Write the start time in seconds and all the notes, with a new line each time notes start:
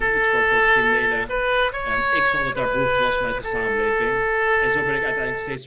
0.00 A4
1.29 B4
1.72 C#5
2.55 B4
3.43 A4